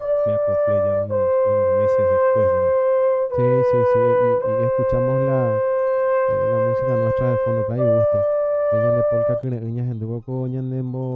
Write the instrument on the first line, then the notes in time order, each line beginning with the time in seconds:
horn
0.00 D5
1.09 C5
3.30 B4
4.40 C5
7.77 D5